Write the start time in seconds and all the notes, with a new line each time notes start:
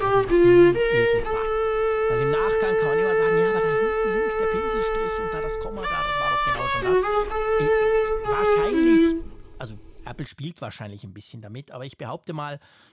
0.00 G4
0.30 F4
0.74 A#4
1.24 A4
5.83 D5
6.58 C#5
6.82 F#4
7.03 G#4
7.30 A4
8.24 G#4
8.73 E4